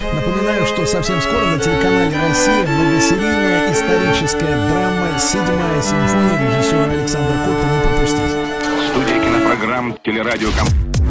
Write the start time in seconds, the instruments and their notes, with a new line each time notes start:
0.00 cello G#3, viola G#4, violin C5 D#5
1.04 cello C#4, violin C#5 E5
1.57 viola C#4, violin A4 F#5
2.12 cello B3, viola D4, violin B4 G5
2.65 cello C#4, viola E4, violin A4 A5
3.17 cello D4, viola D4, violin F#5
3.72 viola A3, cello C#4, violin G5
4.22 viola D4, cello D4, violin F#5
5.06 cello C#4
5.31 cello B3, violin B4
5.61 cello A3
5.84 cello G3, violin E5
6.36 cello A3, viola C#4, violin A4
6.89 cello D3, viola D4, violin F#5
8.49 cello D4
9.03 cello C#4, viola E4, violin E5